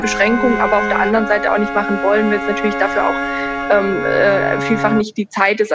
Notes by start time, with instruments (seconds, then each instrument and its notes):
0.00 cello G#3 G#4, trumpet C5, clarinet F#5
1.13 cello C#4, trumpet C#5, clarinet F5
3.91 cello C#3